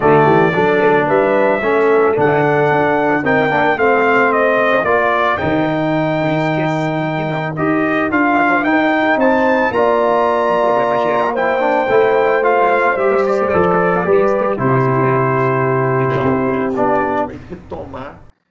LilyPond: <<
  \new Staff \with { instrumentName = "trumpet" } { \time 4/4 \tempo 4 = 111 d''2 e''2 | fis''2 g''4 f''4 | dis''4 d''4 g''2~ | g''2 dis''4 f''4 |
g''4 a''4 ais''2~ | ais''4 g''2 f''4 | e''8 d''2~ d''8 c''4~ | c''2. d''4 | }
  \new Staff \with { instrumentName = "horn" } { \time 4/4 fis'8 g'8 a'4 b'4 a'4~ | a'2 ais'4 c''4~ | c''4 ais'2.~ | ais'1~ |
ais'4 c''4 d''2~ | d''4 c''2.~ | c''2 b'4 g'4~ | g'1 | }
  \new Staff \with { instrumentName = "trombone" } { \time 4/4 a4 d'2 cis'4 | d'2 dis'8 d'8 c'4~ | c'4 f'4 dis'2~ | dis'2 g'4 f'4 |
dis'2 f'2~ | f'4 e'8 d'8 e'4 f'4 | g'4 a'4 g'4 e'4~ | e'2. d'4 | }
  \new Staff \with { instrumentName = "tuba" } { \time 4/4 d8 e8 fis4 g4 a4 | d4 d'4 c'8 ais8 a4~ | a4 ais4 dis2~ | dis2 dis'4 d'4 |
dis'4 c'4 ais2~ | ais2 a2 | g4 f4 g4 c4~ | c2 c'4 b4 | }
>>